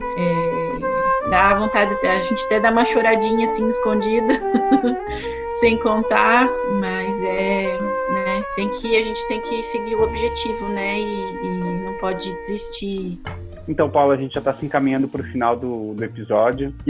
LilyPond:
\new Staff \with { instrumentName = "flute" } { \time 4/4 \tempo 4 = 150 b'2 c''4 d''4 | c''2~ c''8. ais'16 a'4~ | a'4 b'4 a'4 g'4 | fis'8 gis'8 ais'2 b'4~ |
b'4 ais'2 c''4~ | c''4 cis''8 b'8 ais'2~ | ais'1~ | ais'1 | }